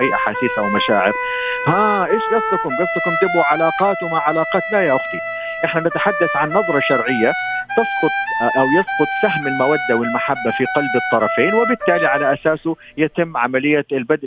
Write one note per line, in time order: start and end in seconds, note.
0.00 0.29 C5
0.33 0.62 B4
0.62 0.90 C5
0.90 2.07 B4
2.07 2.66 A4
2.68 3.25 E5
3.25 3.54 F5
3.54 3.83 G5
3.84 5.89 E5
5.89 6.48 D5
6.49 7.05 E5
7.05 7.64 F#5
7.68 8.26 G5
8.26 8.84 A5
8.86 9.42 G5
9.42 10.01 F#5
10.02 10.31 E5
10.34 10.47 F#5
10.47 10.62 G5
10.64 11.19 F#5
11.19 11.78 E5
11.80 12.39 D5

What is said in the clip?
أي أحاسيس أو مشاعر ها إيش قصدكم؟ قصدكم تبوا علاقات وما علاقات؟ لا يا أختي. إحنا نتحدث عن نظرة شرعية تسقط أو يسقط سهم المودة والمحبة في قلب الطرفين وبالتالي على أساسه يتم عملية البدء